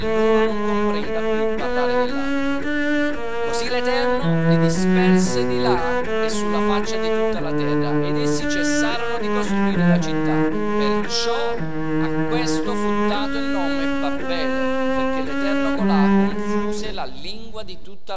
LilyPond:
\new Staff \with { instrumentName = "cello" } { \time 4/4 \tempo 4 = 114 a4 gis4 a4 b4 | cis'4 d'4 ais4 b4 | e4 fis4 b,4 b8 a8 | gis4 a4 d2 |
d'4 ais8 gis8 g8 f8 dis4 | gis4 ais4 dis2 | gis4 cis'2 c'4~ | c'4 cis'4 g4 gis4 | }